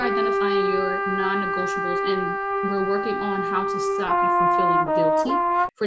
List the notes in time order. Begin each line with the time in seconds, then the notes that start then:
0.00 G4
4.08 F4
4.86 D#4
5.28 F4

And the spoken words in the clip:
identifying your non-negotiables, and we're working on how to stop you from feeling guilty for